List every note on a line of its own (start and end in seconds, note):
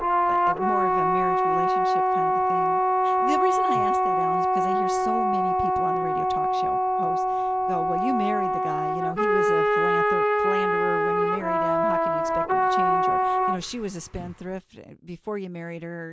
0.00 0.56 F4
0.56 9.16 F#4
9.16 11.38 G#4
11.39 12.48 E4
12.48 13.60 F#4